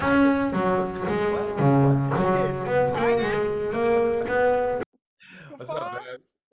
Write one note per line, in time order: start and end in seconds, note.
0.00 0.52 C#4
0.52 1.06 F#3
1.08 1.59 G#3
1.59 2.12 C#3
2.15 2.66 F#3
2.66 2.93 B3
2.97 3.22 A#3
3.22 3.72 G#3
3.72 4.26 A#3
4.27 4.81 B3